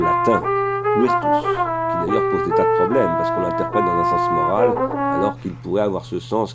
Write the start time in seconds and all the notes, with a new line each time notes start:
0.00 F4
0.43 G4
0.83 G#4
1.06 F4
1.22 D4
1.44 G4
1.56 F4
1.66 E4
2.09 G4
2.49 A4
2.90 E4
3.72 F4
4.55 B3
4.77 C4
4.91 C#4 D4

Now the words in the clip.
latin, virtus, qui d'ailleurs pose des tas de problèmes, parce qu'on l'interprète dans un sens moral, alors qu'il pourrait avoir ce sens